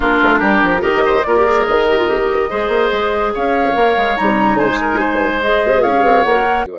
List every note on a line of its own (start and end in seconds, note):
0.00 0.21 A#3
0.00 0.79 D4
0.00 0.39 F4
0.00 0.82 A#4
0.22 0.41 A3
0.39 0.62 G3
0.39 0.81 G4
0.63 0.82 F3
0.79 1.23 D#3
0.79 1.21 G4
0.79 1.02 A#4
0.79 1.23 D#5
1.05 1.26 C5
1.23 1.67 A#3
1.23 1.37 F4
1.23 2.50 A#4
1.23 1.64 D5
1.37 1.45 G4
1.45 1.87 G#4
1.65 2.50 D#3
1.65 3.32 D#5
1.88 1.98 G4
1.98 2.08 F4
2.08 2.49 G4
2.49 2.68 G#3
2.49 3.72 G#4
2.49 3.33 C5
2.68 2.89 A#3
2.92 3.33 G#3
3.34 3.75 C#4
3.34 4.58 C#5
3.34 4.16 F5
3.72 3.96 A#3
3.72 4.14 A#4
3.97 4.17 G#3
4.16 4.58 G3
4.16 5.41 D#4
4.16 4.58 A#5
4.58 5.83 G#3
4.58 4.79 C5
4.58 5.41 G#5
4.80 4.99 A#4
4.99 5.82 C5
5.41 6.25 G#4
5.41 5.82 D#5
5.82 6.04 C#4
5.82 6.65 C#5
5.82 6.23 F5
6.04 6.25 C4
6.23 6.66 A#3
6.23 6.66 A#4
6.23 6.65 F#5